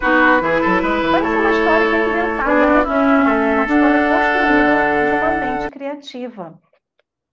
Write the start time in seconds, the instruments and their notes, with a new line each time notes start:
0.00 bassoon B3, clarinet D#4, oboe F#4, flute B4
0.39 bassoon E3, clarinet E4, oboe G#4
0.61 bassoon F#3, oboe A4
0.82 bassoon G#3, oboe B4
1.01 bassoon E3
1.22 bassoon A3, oboe A4, flute C#5
2.43 bassoon B3, clarinet D4, oboe G#4, flute D5
2.67 oboe F#4
2.83 clarinet C#4, bassoon C#4, oboe E4, flute E5
3.25 bassoon A3, oboe A4
3.66 bassoon D4, clarinet D4, flute F#5
4.47 bassoon D3